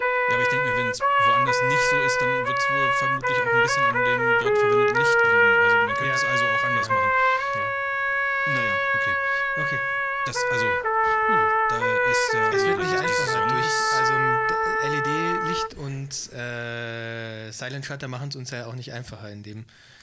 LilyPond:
\new Staff \with { instrumentName = "trumpet" } { \time 4/4 \tempo 4 = 122 b'2 cis''4 b'4~ | b'4 cis''4. b'8 ais'8 cis''8 | b'8 ais'8 gis'4 ais'2 | cis''2 c''4 cis''4~ |
cis''1~ | cis''4 b'4 a'2 | b'4 a'8 g'8 fis'8 b'8 a'4~ | a'1 | }